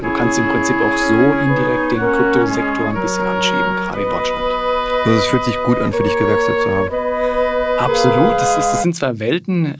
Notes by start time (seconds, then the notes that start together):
0.00 C#3 E4 G#4 C#5
0.98 C#4
1.46 B3 D#4
1.95 A#3 C#4 F#4
2.46 G#3 G#4
2.94 F#3 F#4 A#4
3.92 B3 B4 D#5
5.90 A#3 C#5
6.88 B3 B4 D#5
7.85 A#3 G#4
7.92 F5
8.36 G#3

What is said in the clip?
Du kannst im Prinzip auch so indirekt den Kryptosektor ein bisschen anschieben, gerade in Deutschland. Also es fühlt sich gut an, für dich gewechselt zu haben. Absolut. Das, ist, das sind zwei Welten.